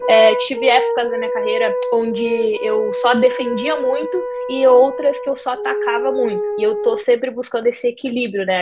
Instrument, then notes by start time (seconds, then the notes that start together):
horn
0.00 B4
0.53 A#4
1.01 B4
2.02 A#4
2.53 B4
5.53 G#4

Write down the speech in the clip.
É, tive épocas da minha carreira onde eu só defendia muito e outras que eu só atacava muito. E eu tô sempre buscando esse equilíbrio, né?